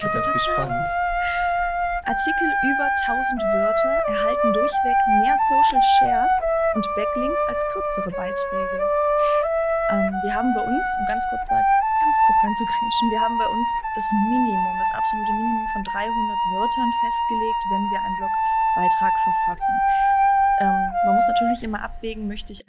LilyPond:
\new Staff \with { instrumentName = "flute" } { \time 4/4 \tempo 4 = 89 dis''4 f''2 g''4~ | g''4 e''4 d''4 g''4 | a''8 g''8 fis''8 e''8 d''2 | cis''4 d''4 e''4 fis''4~ |
fis''4 g''8 a''4 ais''4.~ | ais''8 a''2. ais''8~ | ais''2. a''4~ | a''4 g''2 f''4 | }